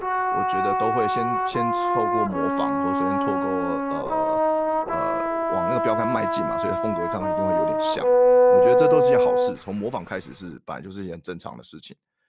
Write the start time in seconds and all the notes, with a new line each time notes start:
0.00 F#4
1.53 F4
2.30 C#4
4.08 D#4
4.88 E4
7.19 D#4
7.98 B3